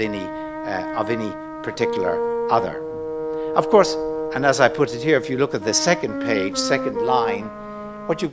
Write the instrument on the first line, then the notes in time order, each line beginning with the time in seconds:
bassoon
0.02 D#4
1.78 A#3
2.68 D#3
5.59 D#4
6.05 C#4
6.50 C4
6.93 A#3
7.38 G#3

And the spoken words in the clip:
any, uh, of any particular other. Of course, and as I put it here, if you look at the second page, second line, what you've